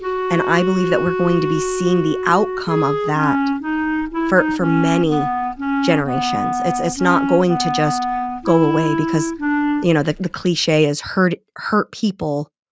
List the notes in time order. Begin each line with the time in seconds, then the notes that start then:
0.00 F#4
2.65 G#4
3.13 C#4
3.59 D#4
4.11 E4
4.33 D#4
4.58 C#4
5.07 B3
5.57 C#4
6.03 B3
6.95 C#4
7.46 B3
8.43 E4
9.37 D4